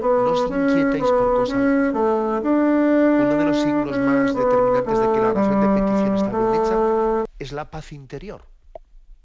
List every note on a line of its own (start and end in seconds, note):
0.00 0.48 B3
0.48 0.97 C#4
0.99 1.47 B3
1.47 1.93 C#4
1.93 2.41 A3
2.42 3.87 D4
3.89 4.34 C#4
4.34 4.82 B3
4.85 5.34 A3
5.34 6.30 G3
6.31 7.25 A3